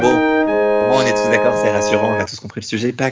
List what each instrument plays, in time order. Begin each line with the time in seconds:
0.00 tuba D#4, trombone D#4, horn A#4, trumpet G5
0.46 tuba G#3, horn C5, trumpet G#5